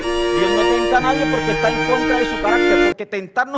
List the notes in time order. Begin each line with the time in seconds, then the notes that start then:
0.00 A#3 F4 D5 A#5
0.96 D#3 D#4 A#4 G5
1.97 D#4
2.45 D4 F4 F5